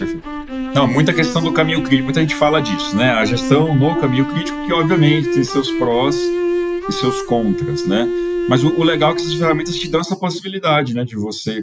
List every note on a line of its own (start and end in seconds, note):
0.00 0.21 E4
0.24 0.47 D4
0.48 1.12 C4
1.12 1.35 B3
1.37 2.26 C4
2.26 3.17 D4
3.18 3.63 C4
3.65 4.77 D4
4.77 5.22 E4
5.22 5.45 F4
5.48 5.66 G4
5.66 5.89 E4
5.91 6.82 F4
6.82 7.25 G4
7.25 9.98 F4